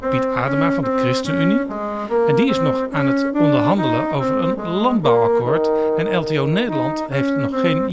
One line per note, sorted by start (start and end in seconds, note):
0.01 0.43 C4
0.44 0.82 C#4
0.82 1.23 C4
1.23 1.65 C#4
1.69 2.08 G#3
2.08 2.47 A#3
2.47 2.88 C4
2.91 3.33 C#4
3.33 3.75 D4
3.77 4.18 D#4
4.18 4.56 C4
4.56 4.98 G#3
5.02 5.43 A#3
5.43 6.67 D#3
6.67 7.09 D#4
7.09 7.50 C#4
7.50 7.91 C4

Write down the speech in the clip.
Piet Adema van de ChristenUnie. En die is nog aan het onderhandelen over een landbouwakkoord. En LTO Nederland heeft nog geen